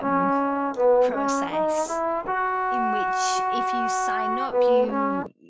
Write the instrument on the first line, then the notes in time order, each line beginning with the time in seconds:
trombone
0.00 C#4
0.75 B3
1.13 C#4
1.50 D#4
1.87 E4
2.26 F#4
4.50 B3
4.89 C#4